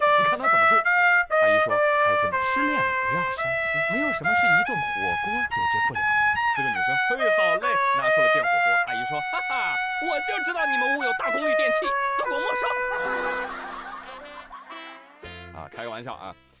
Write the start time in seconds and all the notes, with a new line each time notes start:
0.00 D5
0.42 E5
0.84 F5
1.30 D#5
1.69 D5
2.32 C5
3.37 E5
4.23 F5
4.65 G#5
5.50 A#5
5.94 G#5
6.35 A#5
6.55 G#5
6.75 F#5
7.18 D#5
7.62 C#5
8.01 D#5
8.43 F5
8.87 F#5
10.56 G#5
10.99 F#5
11.22 E5
11.41 D#5
11.83 C#5
12.24 B4